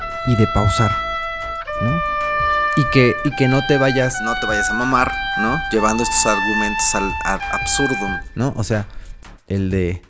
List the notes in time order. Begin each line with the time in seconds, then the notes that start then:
0.00 E5
1.66 D5
3.31 G5
4.13 F#5
4.95 G5
5.77 A5
7.39 G5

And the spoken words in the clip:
y de pausar, ¿no? Y que, y que no te vayas... No te vayas a mamar, ¿no? Llevando estos argumentos al ad absurdum. ¿No? O sea, el de...